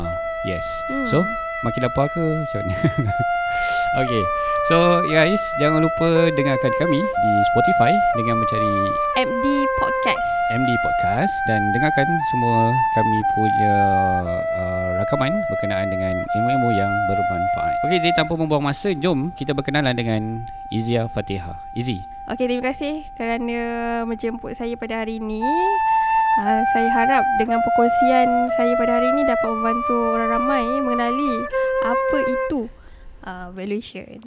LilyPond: \new Staff \with { instrumentName = "flute" } { \time 4/4 \tempo 4 = 59 e''2. f''4 | d''4 e''4 c''4 f''4 | d''4 c''4 f''4 g''4 | a''4 g''4 e''2 |
f''2 g''2~ | g''1~ | g''4 a''4 g''4 f''4 | e''4 d''2 c''4 | }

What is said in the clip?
Ah, yes. Hmm. So, makin lapar ke macam mana? okay. So, guys, jangan lupa dengarkan kami di Spotify dengan mencari MD Podcast. MD Podcast dan dengarkan semua kami punya uh, rakaman berkenaan dengan ilmu-ilmu yang bermanfaat. Okey, jadi tanpa membuang masa, jom kita berkenalan dengan Izia Fatihah. Izzy. Okey, terima kasih kerana menjemput saya pada hari ini. Uh, saya harap dengan perkongsian saya pada hari ini dapat membantu orang ramai mengenali apa itu uh, valuation.